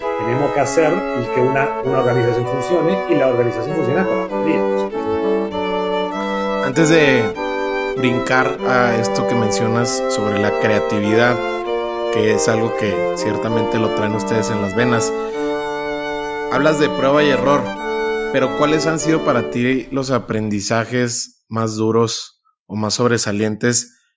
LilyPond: <<
  \new Staff \with { instrumentName = "violin" } { \time 4/4 \tempo 4 = 98 e''2. fis''4 | d''2 cis''4 b'4 | a'4 d''4 e''4 fis''4 | g''4 e''4 d''2 |
e''2 f''4 d''4 | c''2 d''4 e''4~ | e''4 fis''2 d''4 | e''8 fis''16 g''16 fis''4 e''4 d''4 | }
  \new Staff \with { instrumentName = "horn" } { \time 4/4 b'4 cis''2. | b'2 a'4 g'4 | e'4 a'4 b'4 a'4 | g'4. a'8 b'2 |
c''2. ais'4~ | ais'4 a'8 g'8 f'4 ais'4 | a'1 | b'4 a'4. g'8 fis'4 | }
  \new Staff \with { instrumentName = "saxophone" } { \time 4/4 gis'2 a'4 fis'4~ | fis'2~ fis'8 e'8 d'4 | cis'4 d'2 c'4 | d'4 e'8 fis'8 g'2~ |
g'2 f'2 | g'4 f'8 dis'8 d'2 | cis'4 d'2.~ | d'2 cis'4 a4 | }
  \new Staff \with { instrumentName = "bassoon" } { \time 4/4 e'8 dis'8 cis'4 a4 ais4 | b2 fis4 g4 | a8 g8 fis4 g4 a4 | b4 c'4 g2 |
c'4 ais4 a4 ais4 | dis4 f4 ais8 a8 g4 | a4 d2 fis4 | g4 a4 a,4 d4 | }
>>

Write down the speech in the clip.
Tenemos que hacer que una, una organización funcione y la organización funciona con la mayoría, por supuesto. Antes de brincar a esto que mencionas sobre la creatividad, que es algo que ciertamente lo traen ustedes en las venas, hablas de prueba y error, pero ¿cuáles han sido para ti los aprendizajes más duros o más sobresalientes